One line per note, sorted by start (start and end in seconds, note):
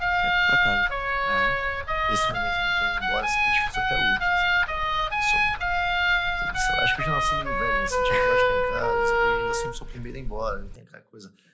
0.00 0.90 F5
0.90 1.83 C#5
1.87 2.33 D#5
2.33 3.00 F5
3.00 3.22 F#5
3.22 3.68 G#5
3.73 4.19 F#5
4.20 4.66 F5
4.67 5.10 D#5
5.10 5.57 G#5
5.59 6.52 F5
6.53 6.98 F#5
6.98 7.44 D#5
7.44 7.90 C#5
7.90 8.82 B4
8.82 9.75 A#4